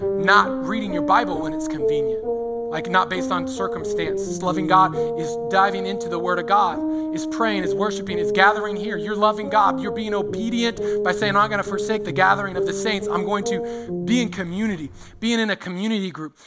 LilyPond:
\new Staff \with { instrumentName = "tuba" } { \time 4/4 \tempo 4 = 134 g4 c'4 d'4 dis'4 | a4 ais2 c'4 | ais8 gis8 g8 f8 dis4 ais4~ | ais2. dis'4~ |
dis'4 g4 gis2~ | gis4 cis'8 c'8 ais8 gis8 fis4 | gis4 cis4 gis4 cis4 | g4 gis4 ais4 f4 | }